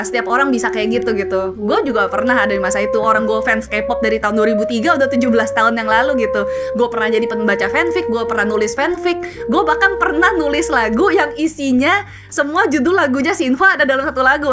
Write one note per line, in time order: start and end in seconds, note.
0.00 1.58 F#4
1.58 1.84 G#4
1.86 2.08 A#4
2.08 3.66 C5
3.67 4.19 C#5
4.22 4.75 D#5
4.76 5.80 C#5
5.80 6.84 C5
6.84 8.80 A#4
8.80 9.33 F4
9.36 11.46 A#4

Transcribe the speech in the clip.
Setiap orang bisa kayak gitu gitu. Gue juga pernah ada di masa itu. Orang gue fans K-pop dari tahun 2003 udah 17 tahun yang lalu gitu. Gue pernah jadi pembaca fanfic. Gue pernah nulis fanfic. Gue bahkan pernah nulis lagu yang isinya semua judul lagunya Sinhwa ada dalam satu lagu.